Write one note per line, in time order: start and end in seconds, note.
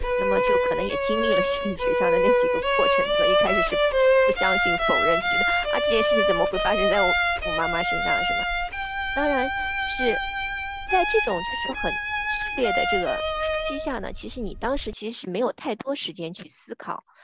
0.02 0.89 B4
0.89 1.76 C#5
1.78 2.62 B4
2.62 3.05 C#5
3.05 3.46 D5
3.46 3.68 E5
3.71 3.91 D5
3.91 4.35 C5
4.36 4.78 F5
4.78 5.21 E5
5.21 5.64 F5
5.64 6.51 D5
6.53 6.94 D#5
6.94 7.38 F5
7.41 7.61 D#5
7.61 8.70 F5
8.72 10.88 G5
10.88 11.29 G#5
11.29 11.72 A#5
11.74 12.61 G#5
12.63 13.05 F5
13.05 13.92 D#5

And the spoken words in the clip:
那么就可能也经历了心理学上的那几个过程，对吧？一开始是不相信、否认，就觉得啊这件事情怎么会发生在我。我妈妈身上是吗？当然，就是在这种就是很剧烈的这个冲击下呢，其实你当时其实是没有太多时间去思考，